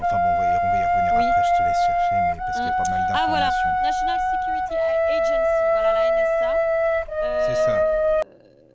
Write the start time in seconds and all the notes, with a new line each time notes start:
0.00 F5
2.37 F#5
4.69 E5
7.07 D#5